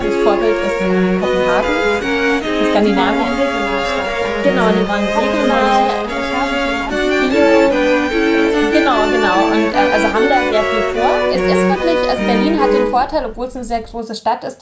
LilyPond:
<<
  \new Staff \with { instrumentName = "violin" } { \time 4/4 \tempo 4 = 148 cis''2. dis''4 | f''4 fis''4 dis''4 f''4~ | f''2. dis''4~ | dis''2. f''4~ |
f''4 fis''8 g''8 a''4 g''4~ | g''4 fis''8 g''8 a''2 | g''4 fis''4 e''4 d''4 | cis''4 dis''2 b'4 | }
  \new Staff \with { instrumentName = "violin" } { \time 4/4 gis'4 ais'2 b'4~ | b'4 ais'4 gis'2 | cis''1 | c''2. cis''4~ |
cis''4 d''4 a'4 b'4 | a'2 d''4. cis''8 | b'4 a'8 b'8 cis''4 b'4 | ais'4 b'4 ais'4 gis'4 | }
  \new Staff \with { instrumentName = "viola" } { \time 4/4 f'2 fis'2 | gis'4 cis'4 dis'4 cis'4 | gis'2 ais'2 | gis'1~ |
gis'4 fis'4 e'4 d'4 | e'4 d'8 e'8 fis'4 e'4 | d'8 e'8 fis'2.~ | fis'2 dis'2 | }
  \new Staff \with { instrumentName = "cello" } { \time 4/4 cis'4 ais4 fis4 b4 | ais8 gis8 ais4 c'4 cis'4~ | cis'4. c'8 ais8 gis8 fis4 | gis2. cis'4~ |
cis'4 d'4 cis'4 b4 | cis'4 d'2 a4 | b8 cis'8 d'4 ais4 b4 | fis4 b4 g4 gis4 | }
>>